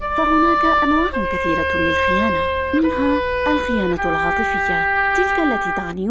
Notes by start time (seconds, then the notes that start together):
0.00 D5
1.12 C5
2.82 B4
3.96 G4